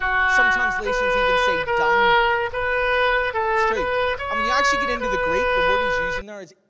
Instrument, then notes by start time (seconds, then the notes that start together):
oboe
0.00 F#4
0.85 B4
1.66 A#4
2.52 B4
3.33 A4
3.75 B4
4.18 C#5
5.00 B4